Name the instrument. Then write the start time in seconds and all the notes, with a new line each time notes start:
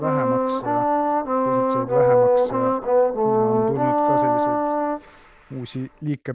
trombone
0.00 C4
0.64 D4
1.24 C4
1.86 B3
2.51 C4
2.84 B3
3.13 A3
3.75 D4